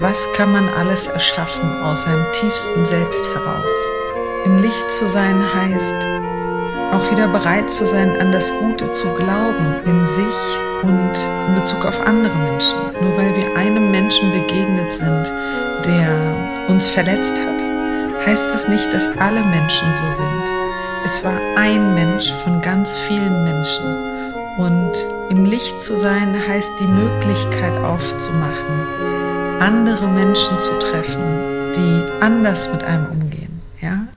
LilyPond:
<<
  \new Staff \with { instrumentName = "oboe" } { \time 4/4 \tempo 4 = 58 dis''4 f''2 dis''4 | cis''4 dis''8 c''8 ais'4. c''8~ | c''8 cis''4 dis''4 f''4.~ | f''8 gis''2 f''4 fis''8~ |
fis''4. f''8 fis''8 gis''4 ais''8~ | ais''8 gis''8 fis''8 f''2~ f''8~ | f''8 dis''2~ dis''8 cis''4~ | cis''4 dis''4 f''2 | }
  \new Staff \with { instrumentName = "saxophone" } { \time 4/4 c''4 cis''2~ cis''8 c''8~ | c''8 ais'4 a'4 f'4.~ | f'4. ais'4 a'4 ais'8~ | ais'8 c''2 gis'4 ais'8~ |
ais'8 gis'2 cis''4.~ | cis''8 c''4 gis'2 ais'8~ | ais'4 gis'4. fis'8 f'4 | gis'1 | }
  \new Staff \with { instrumentName = "cello" } { \time 4/4 gis'2 ais'4. f'8~ | f'2~ f'8 cis'4 c'8~ | c'8 ais8 cis'8 fis'4 c'4 cis'8~ | cis'8 dis'2 cis'4.~ |
cis'8 dis'4 cis'8 dis'8 f'4 fis'8 | f'8 dis'4 cis'2~ cis'8~ | cis'2 c'4 cis'4~ | cis'4 c'4 cis'4 c'4 | }
  \new Staff \with { instrumentName = "tuba" } { \time 4/4 gis4 cis'8 c'8 ais8 gis8 g8 a8 | ais4. f4 ais4 a8~ | a8 ais4 fis4 f4 ais8~ | ais8 gis2 cis'8 b8 ais8~ |
ais8 c'4 cis'4 cis4 fis8~ | fis8 gis4 cis4 cis'8 c'8 ais8 | gis8 fis8 gis4 gis,4 cis4 | f4 gis4 cis2 | }
>>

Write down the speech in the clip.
Was kann man alles erschaffen aus seinem tiefsten Selbst heraus? Im Licht zu sein heißt, auch wieder bereit zu sein, an das Gute zu glauben, in sich und in Bezug auf andere Menschen. Nur weil wir einem Menschen begegnet sind, der uns verletzt hat, heißt es nicht, dass alle Menschen so sind. Es war ein Mensch von ganz vielen Menschen. Und im Licht zu sein heißt die Möglichkeit aufzumachen, andere Menschen zu treffen, die anders mit einem umgehen. Ja,